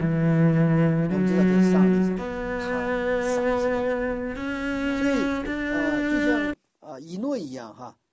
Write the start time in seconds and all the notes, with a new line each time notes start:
0.00 E3
1.09 F#3
2.17 B3
4.35 C#4
5.45 D4